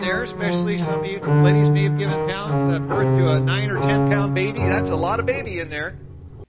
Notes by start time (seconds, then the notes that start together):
0.00 F#3
0.41 F3
0.82 D#3
1.26 D3
2.07 D#3
2.49 C#3
2.93 C3
3.78 C#3
4.57 F#2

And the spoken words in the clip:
there, especially some of you ladies may have given pound, uh, birth to a nine or ten pound baby. That's a lot of baby in there.